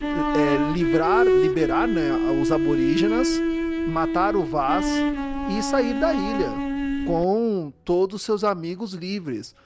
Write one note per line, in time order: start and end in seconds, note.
0.01 0.78 D4
0.79 1.02 E4
1.02 1.54 F#4
1.58 4.67 E4
4.67 5.14 D4
5.14 7.21 C#4